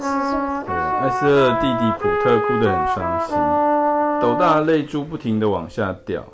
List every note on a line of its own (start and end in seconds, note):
0.00 0.66 C#4
0.67 1.33 F#4
1.33 1.99 E4
2.00 2.65 G#4
2.65 2.98 F#4
2.99 3.29 E4
3.29 4.61 D4